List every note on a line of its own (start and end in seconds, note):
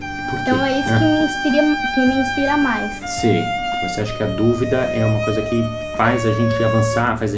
0.00 3.00 G5
3.01 4.01 F5
4.05 6.03 D#5
6.03 7.03 C#5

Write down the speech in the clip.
Então é isso Ah. que me inspira, que me inspira mais. Sim. Você acha que a dúvida é uma coisa que faz a gente avançar, faz a